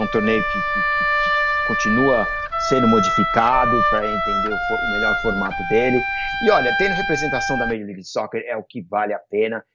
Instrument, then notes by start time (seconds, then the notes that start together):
oboe
0.00 D5
2.51 E5
3.51 D5
4.01 E5
4.49 F5
5.50 G5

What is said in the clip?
um torneio que, que, que, que continua sendo modificado para entender o, o, melhor formato dele. E olha, tendo representação da Major League Soccer é o que vale a pena.